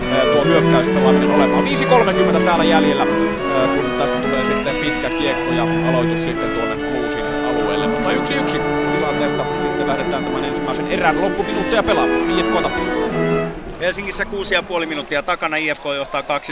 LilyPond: <<
  \new Staff \with { instrumentName = "violin" } { \time 4/4 \tempo 4 = 142 d''4 cis''8 b'8 a'4 b'4 | cis''4 d''8 cis''8 b'2 | cis''4 dis''4 e''4 fis''4 | gis''2. e''4 |
fis''1~ | fis''1~ | fis''2. a''4 | gis''4 fis''2 e''4 | }
  \new Staff \with { instrumentName = "violin" } { \time 4/4 fis'4 e'4. d'4. | g'4 fis'8 e'8 d'4 e'4 | fis'2 gis'4 b'4~ | b'2. a'4~ |
a'1~ | a'1~ | a'1 | gis'4 cis''4 b'8 a'8 gis'4 | }
  \new Staff \with { instrumentName = "viola" } { \time 4/4 b8 a8 g4 a2 | g4 a4 b4 d'8 e'8 | cis'4 b2 dis'4 | e'1 |
d'1~ | d'1~ | d'2. dis'4 | e'2 dis'4 b4 | }
  \new Staff \with { instrumentName = "cello" } { \time 4/4 b,4 e4 fis4 g8 fis8 | e4 fis4 g4 gis4 | ais4 b4 gis4 b4 | e'4 e2 cis'4 |
d'2 d2~ | d1~ | d2 d'4 c'4 | b4 a4 b4 e4 | }
>>